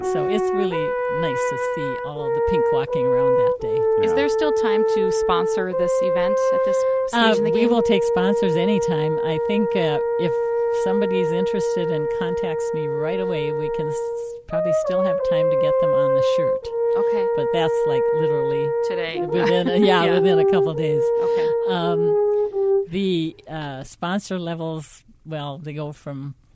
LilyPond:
\new Staff \with { instrumentName = "horn" } { \time 4/4 \tempo 4 = 84 fis'4 b'2 ais'4 | b'4 a'2. | c''2 ais'2~ | ais'1~ |
ais'1~ | ais'16 dis''8 cis''8 c''2 ais'8.~ | ais'2~ ais'8. f'16 ais'8 gis'8 | g'4 ais'4. gis'4 g'8 | }